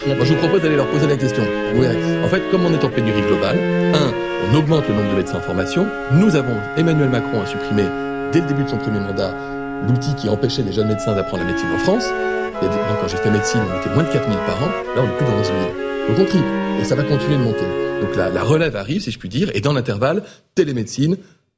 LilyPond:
<<
  \new Staff \with { instrumentName = "clarinet" } { \time 4/4 \tempo 4 = 103 cis''2 c''4 cis''4~ | cis''4 c''2 cis''4 | dis''4 f''2.~ | f''1~ |
f''2~ f''8 e''4 gis''8~ | gis''8 fis''4 e''4 fis''4 e''8~ | e''4. dis''4. cis''4~ | cis''4 c''4 cis''2 | }
  \new Staff \with { instrumentName = "violin" } { \time 4/4 gis'4 fis'4 gis'2 | fis'4 gis'4 a'4 ais'4 | gis'1~ | gis'1~ |
gis'2.~ gis'8 cis''8~ | cis''4. b'4 cis''4.~ | cis''8 b'8 cis''8 b'8 a'4 gis'4 | ais'4 gis'2. | }
  \new Staff \with { instrumentName = "viola" } { \time 4/4 e'4 dis'8 cis'8 dis'4 e'4 | dis'8 cis'8 dis'4 f'2 | dis'4 cis'2.~ | cis'1~ |
cis'2.~ cis'8 e'8~ | e'8 fis'4 gis'4 a'4 gis'8~ | gis'4 fis'2~ fis'8 e'8~ | e'8 dis'4 f'16 fis'16 f'2 | }
  \new Staff \with { instrumentName = "cello" } { \time 4/4 cis'8 b8 a4 gis4 e4 | a4 gis4 f4 ais4 | c'4 cis'2 cis4~ | cis1~ |
cis2.~ cis8 cis'8~ | cis'8 a4 gis4 a8 b8 cis'8~ | cis'8 gis8 ais8 b4 c'8 cis'4 | g4 gis4 cis2 | }
>>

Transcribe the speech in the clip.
Moi, je vous propose d'aller leur poser la question. Vous verrez. En fait, comme on est en pénurie globale, un, on augmente le nombre de médecins en formation. Nous avons, Emmanuel Macron a supprimé, dès le début de son premier mandat, l'outil qui empêchait des jeunes médecins d'apprendre la médecine en France. moi, quand j'ai fait médecine, on était moins de 4000 par an. Là, on est plus de 11 000. Donc on triple. Et ça va continuer de monter. Donc la, la relève arrive, si je puis dire. Et dans l'intervalle, télémédecine,